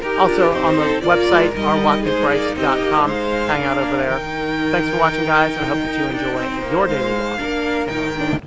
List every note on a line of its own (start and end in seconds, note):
0.00 0.27 D#4
0.00 0.76 G4
0.00 0.25 G4
0.00 0.51 A#4
0.25 0.52 D4
0.25 0.50 F4
0.51 1.03 C4
0.51 1.01 D#4
0.51 1.00 C5
0.76 1.02 A4
1.00 1.29 A#3
1.00 1.52 F4
1.00 2.01 A#4
1.00 1.51 D5
1.29 1.54 G#3
1.53 2.06 G3
1.53 3.56 D#4
1.53 2.04 D#5
2.01 2.51 G#4
2.01 2.30 C5
2.08 2.31 G#3
2.30 2.56 A#3
2.30 2.56 D5
2.56 2.78 C4
2.56 3.04 G4
2.56 3.07 D#5
2.78 3.04 A#3
3.04 3.55 G#3
3.04 3.55 C5
3.04 4.09 F5
3.55 4.06 A#3
3.55 4.06 D4
3.55 6.37 A#4
4.06 5.61 D#3
4.06 7.37 D#4
4.06 6.87 G5
5.64 5.74 D#4
5.74 5.85 D#3
5.85 6.11 D#4
6.12 6.37 D4
6.37 6.61 C4
6.37 7.38 C5
6.61 6.86 A#3
6.86 7.37 G#3
6.86 7.87 F5
7.38 7.90 A#3
7.38 7.88 D4
7.38 8.40 A#4
7.87 8.40 D#3
7.87 8.15 D#4
7.87 8.38 G5
8.17 8.40 D4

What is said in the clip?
Also on the website, ourwalkinchrist.com. Hang out over there. Thanks for watching, guys, and I hope that you enjoy your daily walk in our Lord.